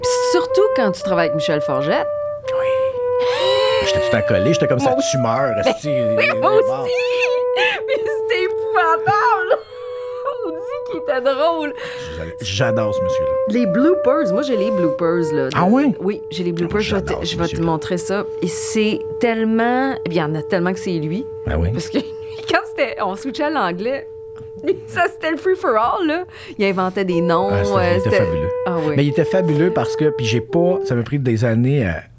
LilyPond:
\new Staff \with { instrumentName = "horn" } { \time 4/4 \tempo 4 = 62 b'8 c''8 d''4. c''8 b'8 c''8 | d''4 e''4 d''8 c''8 b'4 | a'2 b'2~ | b'4 c''4 d''4 c''8 ais'8 |
a'1~ | a'1~ | a'1 | b'2 a'4. g'8 | }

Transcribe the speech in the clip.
Surtout quand tu travailles avec Michel Forgette. Oui. J'étais tout accolé, j'étais comme ça, Moi tumeur. esti, Oui, moi aussi! Mais c'était épouvantable! On dit qu'il était drôle. J'adore ce monsieur-là. Les bloopers, moi j'ai les bloopers là. de- Ah oui? Oui, j'ai les bloopers. je vais te, je vais montrer ça. Et c'est tellement. Il y en a tellement que c'est lui. Ben oui. Parce que quand c'était, on switchait à l'anglais, ça c'était le free for all là. Il inventait des noms. Ah, euh, il était fabuleux. Ah oui. Mais il était fabuleux parce que, puis j'ai pas, ça m'a pris des années à-